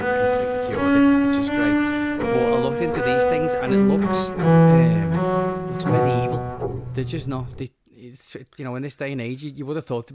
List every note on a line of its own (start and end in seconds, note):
0.00 0.73 B3
0.76 1.47 C#4
1.47 2.20 D4
2.23 2.96 A#3
2.96 3.67 B3
3.67 4.03 G3
4.04 4.41 F#3
4.42 5.15 E3
5.15 5.88 F#3
5.89 6.62 B2